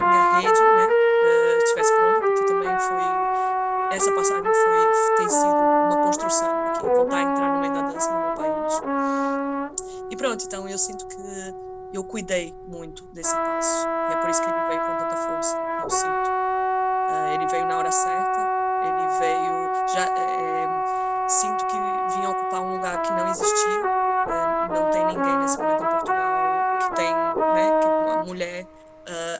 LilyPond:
\new Staff \with { instrumentName = "trombone" } { \time 4/4 \tempo 4 = 68 f'8 a'8 ais'4 a'8 g'8 fis'4~ | fis'8 g'8 a'4 d'4 e'8. b16 | cis'4 e'8 dis'8 cis'4 fis'4~ | fis'2. e'4~ |
e'2 fis'2~ | fis'1~ | fis'2 e'8 gis'8 fis'8 e'8 | dis'8 cis'8 dis'16 e'16 fis'4 e'8 dis'4 | }